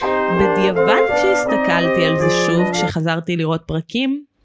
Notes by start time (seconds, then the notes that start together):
0.00 C4 D#4 G4 C5
0.37 A#3 D4
0.73 A3 C4 C5 F5
1.08 B3 D4 D5
1.44 C4 D#4 D#5
1.80 G4 C5
2.18 F3 G#4 D5
2.55 D4 B4 D#5
2.72 A4 F5